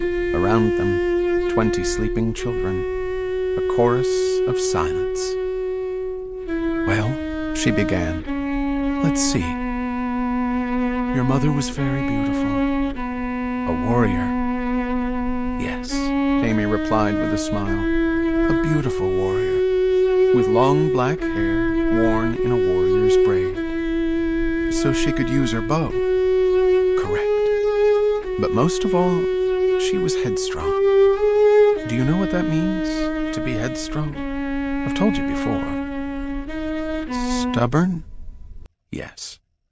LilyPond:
\new Staff \with { instrumentName = "viola" } { \time 4/4 \tempo 4 = 51 f'2 fis'2~ | fis'4. e'8 dis'4 cis'4 | b2 cis'4 b4~ | b4. cis'8 dis'4 e'4 |
fis'2 e'4 fis'4 | e'2 fis'4 gis'4 | fis'2 g'8 gis'8 dis'4~ | dis'4 cis'2 dis'8 b8 | }